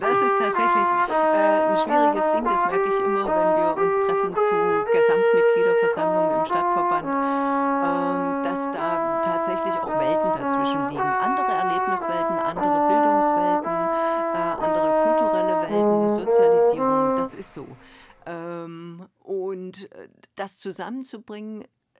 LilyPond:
\new Staff \with { instrumentName = "trombone" } { \time 4/4 \tempo 4 = 111 g'4 f'4 dis'4. d'8 | dis'8 f'8 g'4 dis'4 g'4 | gis'4 ais'2 dis'4 | f'4 cis'2.~ |
cis'16 e'2 dis'4 cis'8.~ | cis'16 fis'2 e'4 d'8.~ | d'4~ d'16 e'4.~ e'16 dis'4~ | dis'4 gis4 ais4 c'4 | }